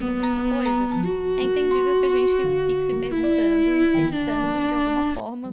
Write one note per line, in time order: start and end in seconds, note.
0.00 1.03 B3
1.04 3.11 F#4
3.11 4.12 E4
4.12 5.15 D4